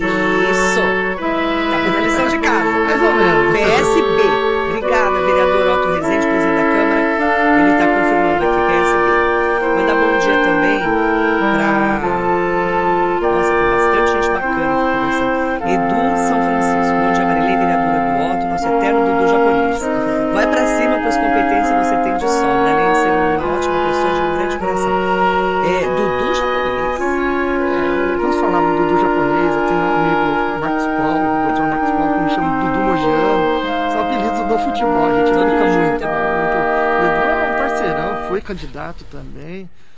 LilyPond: <<
  \new Staff \with { instrumentName = "flute" } { \time 4/4 \tempo 4 = 50 cis''4 e''4 cis''4 a'4 | d''4 e''4 f''4 g''4~ | g''2 a''4 g''4~ | g''4 f''2.~ |
f''8 dis''4 f''4 fis''4 gis''8~ | gis''8 ais''4 gis''2 ais''8~ | ais''8 gis''4 g''2~ g''8 | f''2 dis''2 | }
  \new Staff \with { instrumentName = "oboe" } { \time 4/4 a'4 b'4 a'4 cis''4 | b'4 a'2 d''4 | c''4 ais'4 a'4 d''4 | c''4 a'2~ a'8 ais'8~ |
ais'4 gis'4. cis''4 b'8~ | b'8 ais'4 dis''4 cis''8 b'8 ais'8~ | ais'2. c''4~ | c''4 ais'8 gis'8 g'2 | }
  \new Staff \with { instrumentName = "clarinet" } { \time 4/4 fis'4 e'4. f'8 g'4 | fis'4 e'4 d'8 f'4. | e'8 d'8 e'4 f'2 | e'4 c'2~ c'8 cis'8~ |
cis'8 dis'2 cis'8 dis'8 f'8~ | f'8 fis'2 f'4.~ | f'4. dis'2~ dis'8~ | dis'4 d'4 ais2 | }
  \new Staff \with { instrumentName = "bassoon" } { \time 4/4 fis4 gis4 a2 | b4 cis'4 d'4 ais4~ | ais4 a8 g8 f4 ais4 | c'4 f2~ f8 ais8~ |
ais8 c'4 cis'8 c'8 ais4 gis8~ | gis8 fis4 b4 cis'4 d'8~ | d'4. dis'4 d'8 c'8 ais8 | gis4 ais4 dis2 | }
>>